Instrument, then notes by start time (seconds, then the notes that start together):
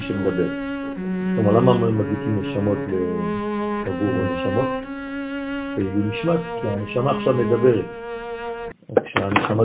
cello
0.00 C#4
0.95 F#3
1.92 C#3
2.90 G#3
3.87 C4
4.83 C#4
5.81 A#3
6.77 G#3
7.74 A#3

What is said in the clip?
שמדבר. כלומר, למה מדליקים נשמות עבור נשמות? כאילו נשמת, כי הנשמה עכשיו מדברת. כשהנשמה